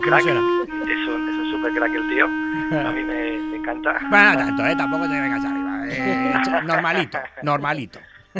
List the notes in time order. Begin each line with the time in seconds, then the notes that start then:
0.00 F4
0.67 D#4
4.00 C#4
5.94 C4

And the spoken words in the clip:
Que no crack. suena. Es un, es un super crack el tío. A mí me, me encanta. Bueno, no tanto, ¿eh? Tampoco te vengas arriba. eh, normalito, normalito.